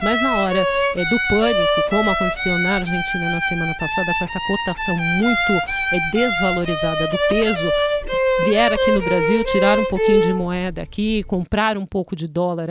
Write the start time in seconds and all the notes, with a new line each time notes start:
0.00 E5
0.49 C#5
0.97 F#5
1.41 D5
1.90 E5
2.36 F#5
2.86 G5
3.79 A5
4.28 A#5
4.77 A5
4.98 G5
5.22 F5
5.66 G5
6.14 F5
6.65 D#5
7.12 D5
7.31 D#5
7.44 F5
7.55 D5
8.08 C5
8.54 D5
8.75 C5
8.99 A#4
9.44 C5
9.96 A4